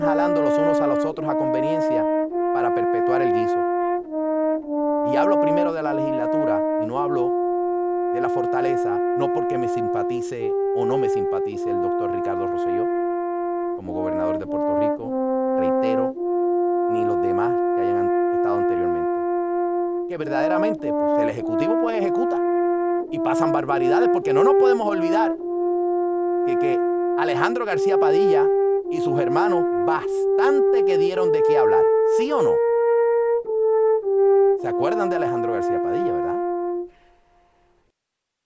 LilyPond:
\new Staff \with { instrumentName = "horn" } { \time 4/4 \tempo 4 = 52 d'4 dis'4 f'4. dis'8 | d'4 dis'4 f'2~ | f'4 g'4 f'2 | dis'8 d'8 c'4 f'2~ |
f'4. dis'8 d'8 e'8 f'4 | e'8 f'8 g'8 e'8 f'2 | g'4 f'4 g'4 a'4 | ais'4 a'8 g'8 f'2 | }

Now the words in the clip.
jalando los unos a los otros a conveniencia para perpetuar el guiso. Y hablo primero de la legislatura y no hablo de la fortaleza, no porque me simpatice o no me simpatice el doctor Ricardo Rosselló como gobernador de Puerto Rico, reitero, ni los demás que hayan estado anteriormente. Que verdaderamente, pues el Ejecutivo pues ejecuta y pasan barbaridades, porque no nos podemos olvidar que, que Alejandro García Padilla y sus hermanos bastante que dieron de qué hablar. ¿Sí o no? ¿Se acuerdan de Alejandro García Padilla, verdad?